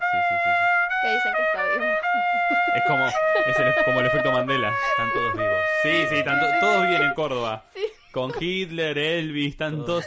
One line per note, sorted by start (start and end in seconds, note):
0.00 0.89 F5
0.89 1.33 F#5
1.33 1.55 D#5
1.57 1.79 D5
1.79 2.01 D#5
2.02 3.13 F5
3.13 4.46 D#5
4.46 5.36 C#5
5.37 6.26 D#5
6.28 7.17 F5